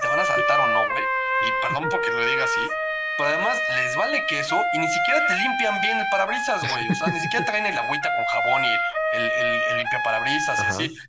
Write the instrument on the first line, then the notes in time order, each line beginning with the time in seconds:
trumpet
0.00 D5
0.88 C5
1.82 A#4
2.68 D#5
4.48 F5
5.36 G5
6.27 G#5
8.01 F5
8.93 D#5
9.84 G#5